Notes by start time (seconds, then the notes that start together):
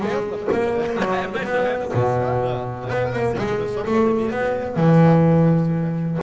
0.00 G#3
0.52 A#3
0.96 F#3
1.44 B3
1.93 B2
2.89 B3
3.12 A#3
3.37 G#3
3.85 A3
4.31 B3
4.76 E3